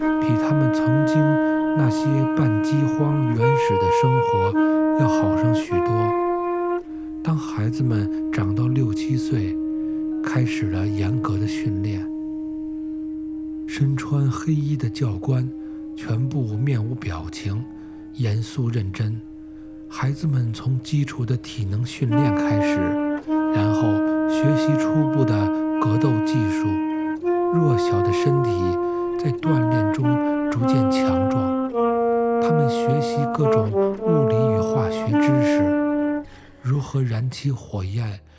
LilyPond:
\new Staff \with { instrumentName = "saxophone" } { \time 4/4 \tempo 4 = 53 dis'2. ais'4 | dis'4 f'4 dis'2~ | dis'1~ | dis'1~ |
dis'2.~ dis'8 d'8~ | d'8 dis'2.~ dis'8 | f'2 dis'8 d'8 c'4 | ais4. a16 g16 a4 d'4 | }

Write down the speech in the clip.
比他们曾经那些半饥荒原始的生活。要好上许多。当孩子们长到六七岁，开始了严格的训练。身穿黑衣的教官，全部面无表情，严肃认真。孩子们从基础的体能训练开始，然后学习初步的格斗技术。弱小的身体在锻炼中逐渐强壮。他们学习各种物理与化学知识，如何燃起火焰，